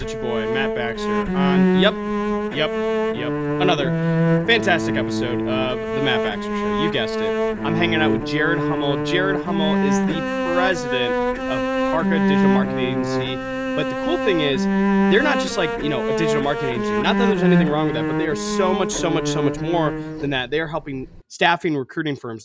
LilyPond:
\new Staff \with { instrumentName = "cello" } { \time 4/4 \tempo 4 = 95 a4. gis8 fis4 gis4 | a4 d4 e4 a,4~ | a,4 a4 gis4 a4 | a,4 d2 g4 |
c'4 b4 c'4 g4 | c4 c'2 g4 | c'8 ais8 a4 ais8 gis8 g8 f8 | dis4 gis4 d4 dis4 | }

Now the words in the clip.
It's your boy, Matt Baxter, on Yep, Yep, Yep, another fantastic episode of The Matt Baxter Show. You guessed it. I'm hanging out with Jared Hummel. Jared Hummel is the president of Parqa Digital Marketing Agency. But the cool thing is, they're not just like, you know, a digital marketing agency. Not that there's anything wrong with that, but they are so much, so much, so much more than that. They are helping staffing recruiting firms.